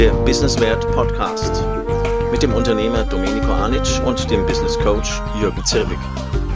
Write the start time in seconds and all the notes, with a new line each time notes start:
0.03 A#2
0.59 A#3
1.23 A3
1.84 A#3
2.47 C4
3.05 C#4
3.68 C4
4.26 A#3
4.91 G#3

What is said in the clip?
der Businesswert Podcast mit dem Unternehmer Domenico Anic und dem Business Coach Jürgen Zirbig.